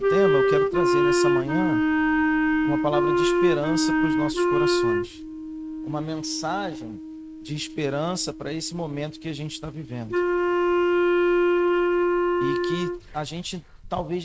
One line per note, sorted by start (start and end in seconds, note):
0.00 0.71 G4
0.71 1.43 F4
1.45 2.89 D#4
2.89 3.59 F4
3.59 4.31 D#4
4.33 5.06 F4
5.06 10.10 D#4
10.10 12.99 F4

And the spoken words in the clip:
tema, eu quero trazer nessa manhã uma palavra de esperança para os nossos corações. Uma mensagem de esperança para esse momento que a gente está vivendo. E que a gente talvez